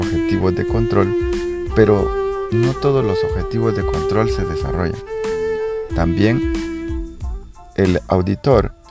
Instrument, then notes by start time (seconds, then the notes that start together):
viola
0.00 E4
0.43 F4
1.70 G4
2.51 F4
2.72 G4
2.98 A4
3.39 G4
5.06 A4
5.89 E4